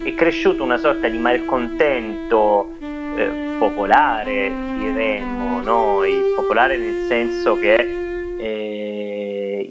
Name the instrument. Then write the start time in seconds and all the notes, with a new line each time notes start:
viola
0.00 E4
2.80 D4
4.23 C4
5.18 B3
5.63 G4
6.58 F4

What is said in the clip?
è cresciuta una sorta di malcontento eh, popolare, diremmo noi, popolare nel senso che eh,